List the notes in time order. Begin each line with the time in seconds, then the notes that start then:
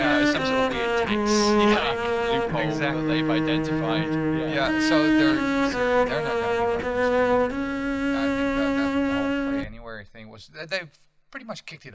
0.00 D4
0.37 C4
0.71 A#3
1.07 G#3
1.77 A#3
2.50 D#3
4.65 D#4
5.35 C#4
5.72 B3
6.07 A#3
6.82 B3
7.50 C#4